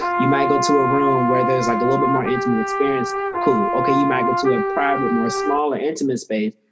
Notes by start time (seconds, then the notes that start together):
0.00 F4
2.25 G4
3.34 F4
4.44 G4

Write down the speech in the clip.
You might go to a room where there's like a little bit more intimate experience. Cool. Okay, you might go to a private, more smaller, intimate space